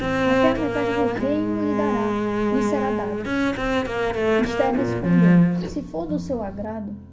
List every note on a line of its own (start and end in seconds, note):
0.00 0.56 C4
0.56 1.15 A#3
1.18 3.25 G#3
3.25 3.54 C#4
3.56 3.85 C4
3.85 4.14 A#3
4.14 4.44 A3
4.44 4.74 A#3
4.76 5.03 A#2
5.03 5.62 F3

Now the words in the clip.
Até a metade do reino lhe dará, lhe será dado. Esther respondeu: Se for do seu agrado,